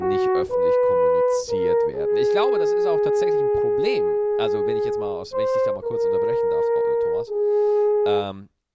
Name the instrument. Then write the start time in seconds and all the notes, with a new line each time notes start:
horn
0.00 F#4
0.49 B4
1.48 A#4
1.93 G#4
5.31 C5
5.82 A#4
7.27 G#4